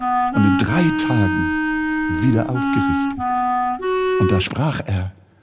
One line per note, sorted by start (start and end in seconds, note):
0.00 0.32 B3
0.32 0.63 C#4
0.65 2.51 D#4
2.51 3.14 C#4
3.16 3.79 B3
3.79 4.42 F#4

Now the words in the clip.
und in drei Tagen wieder aufgerichtet. Und da sprach er